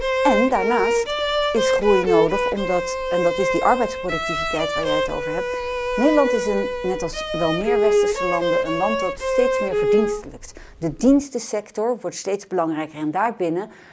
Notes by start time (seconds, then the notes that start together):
0.00 C5
0.54 A#4
1.06 D5
1.56 C5
1.81 B4
2.05 A4
2.29 B4
2.56 C5
4.08 E5
4.59 D5
4.84 C5
5.08 B4
7.12 D#5
7.64 G#4
8.14 C#5
8.40 C5
8.65 C#5
9.19 C5
9.70 G#4